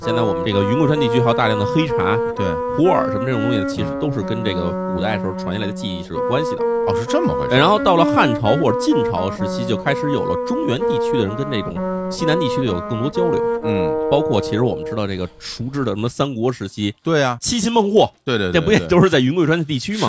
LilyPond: \new Staff \with { instrumentName = "bassoon" } { \time 4/4 \tempo 4 = 128 e4 b4 ais4 b4 | ais4 b4 c'4 cis'4 | cis4 fis2.~ | fis4 b4 ais4 b4~ |
b8 cis'8 d'4 cis'8 b8 ais8 gis8 | fis4 b2 ais4 | gis4 fis4 b4 gis4 | ais4 dis2. | }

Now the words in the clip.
现在我们这个云贵川地区还有大量的黑茶、对，普洱什么这种东西，其实嗯都是跟这个古代时候传下来的技艺是有关系的。哦，是这么回事。然后到了汉朝或者晋朝时期，就开始有了中原地区的人跟这种西南地区的有更多交流，嗯，包括其实我们知道这个熟知的什么三国时期对呀，七擒孟获，对对，这不也都是在云贵川的地区吗？